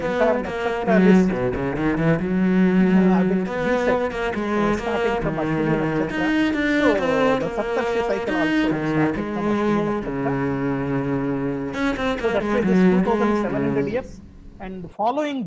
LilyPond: \new Staff \with { instrumentName = "cello" } { \time 4/4 \tempo 4 = 138 b4 ais4 fis4 b,8 cis8 | dis8 e8 fis2. | b4. ais8 gis4 ais4 | dis2 dis'4 d'4 |
c'4 ais2 dis'4 | dis4 gis2 cis4~ | cis2. cis'8 c'8 | ais8 gis8 fis4 gis4 cis4 | }